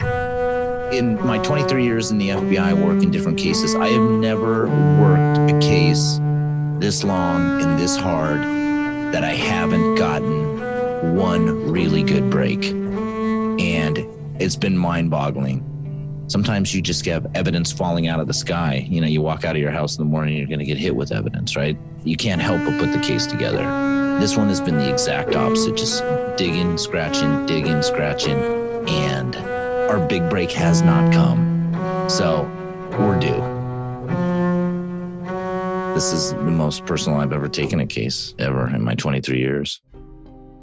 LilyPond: \new Staff \with { instrumentName = "double bass" } { \time 4/4 \tempo 4 = 51 b4 fis4 g4 a4 | d2 cis'4 d'4 | a4 b8 a8 g4 a4 | d1~ |
d2. d'4 | cis'4 b8 a8 b8 gis8 cis'8 b8 | ais8 fis8 b4 e4 fis4 | b,4 f4 fis2 | }